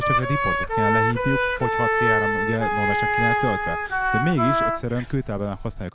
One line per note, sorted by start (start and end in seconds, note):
0.00 0.21 D5
0.21 0.65 C#5
0.69 1.13 A4
1.15 1.59 B4
1.59 2.59 A4
2.59 3.89 G#4
3.89 4.34 F#4
4.36 4.81 E4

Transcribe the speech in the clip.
és csak egy riportot kell lehívniuk, hogyha a CRM ugye normálisan kéne töltve. De mégis egyszerűen kőtáblának használjuk